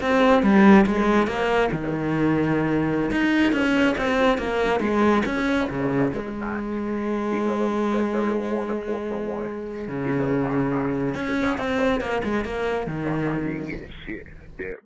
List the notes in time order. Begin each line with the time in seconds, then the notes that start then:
0.01 C4
0.42 G3
0.86 G#3
1.27 A#3
1.71 D#3
3.11 D#4
3.52 C#4
3.97 C4
4.38 A#3
4.80 G#3
5.25 C#4
5.69 C#3
6.13 G#3
9.87 C#3
11.14 C#4
11.58 C4
12.00 A#3
12.24 G#3
12.44 A#3
12.86 D#3